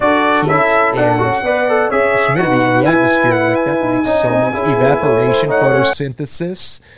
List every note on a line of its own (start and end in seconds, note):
0.00 0.47 D4
0.00 0.48 F#4
0.00 1.43 A4
0.00 0.46 D5
0.47 0.95 C#4
0.47 0.97 E4
0.47 0.95 E5
0.96 1.21 D4
0.96 1.18 D4
0.96 1.90 F#5
1.18 1.42 C#4
1.18 1.42 F#4
1.42 1.89 B3
1.42 1.68 B4
1.42 1.88 D5
1.68 1.91 A4
1.88 2.38 C#4
1.88 2.38 G#4
1.88 2.36 C#5
1.88 2.35 E5
2.35 2.86 D#4
2.35 2.85 F#4
2.35 4.04 B4
2.35 2.83 F#5
2.84 4.04 E4
2.84 3.80 E4
2.84 3.31 G#5
3.31 3.55 F#5
3.55 5.45 G#5
3.80 4.04 D#4
4.04 4.28 C#4
4.04 4.52 D#4
4.04 4.51 D#5
4.29 4.53 C4
4.53 4.77 C#4
4.53 5.47 E4
4.53 5.00 G#4
4.77 4.99 B3
4.99 5.93 A3
4.99 5.23 C#5
5.25 5.46 C5
5.46 5.71 D#4
5.46 5.93 C#5
5.46 5.93 F#5
5.71 5.93 C#4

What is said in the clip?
heat and humidity in the atmosphere. Like that makes so much evaporation, photosynthesis.